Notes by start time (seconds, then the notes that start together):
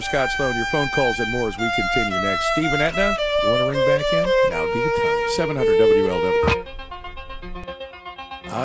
0.00 G5
1.57 F5
2.10 E5
2.62 F5
2.93 E5
3.18 D5
3.73 C5
3.99 D5
4.24 C5
4.50 A#4
5.58 A4
6.09 A#4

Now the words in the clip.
Scott Sloan. Your phone calls and more as we continue next. Stephen Etna, you want to ring back in? Now would be the time. 700 WLW. Ah,